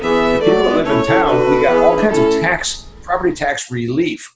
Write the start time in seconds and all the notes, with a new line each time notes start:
0.00 E3 B3 G#4 E5
0.39 A3 F#4 D5
0.45 F#3
0.63 G#3 B3
0.83 A3 C#4 E4 C#5
1.04 C#3 E4 A4
1.24 D3 F#4 B4
1.47 B2
1.66 E3 B3 G#4
1.89 C#4
1.98 D4
2.06 A2 C#4 E4 A4